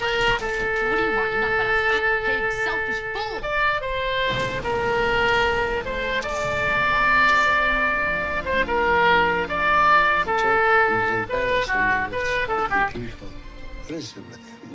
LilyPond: \new Staff \with { instrumentName = "oboe" } { \time 4/4 \tempo 4 = 149 ais'4 a'2.~ | a'1~ | a'8 d''4 c''2 ais'8~ | ais'2~ ais'8 c''4 d''8~ |
d''1~ | d''4 c''8 ais'2 d''8~ | d''4. a'2~ a'8 | b'4 fis'4 b'4 a'8 g'8 | }